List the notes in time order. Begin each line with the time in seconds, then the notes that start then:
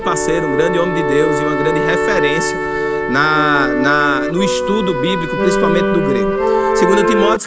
0.00 D3 F#4 A4 D5
3.32 D4
4.34 B3 B4
5.36 G3 G4
6.36 A3 A4 C5
6.87 F4